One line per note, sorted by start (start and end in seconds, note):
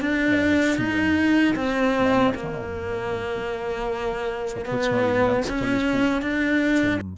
0.00 0.77 D4
0.77 1.55 D#4
1.55 2.33 C4
2.34 4.65 A#3
4.65 5.43 B3
5.48 6.21 C#4
6.21 6.99 D4